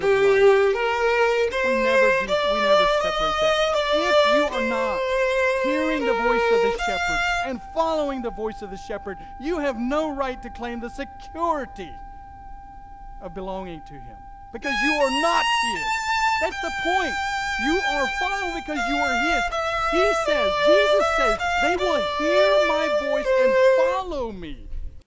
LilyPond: \new Staff \with { instrumentName = "violin" } { \time 4/4 \tempo 4 = 80 g'4 ais'4 c''4 d''4 | dis''4 d''4 c''2 | ais'4 f''4 g''2~ | g''1~ |
g''2.~ g''8 gis''8 | ais''4 a''4 g''2~ | g''4 f''4 e''4 d''4 | e''8 f''8 d''2 c''4 | }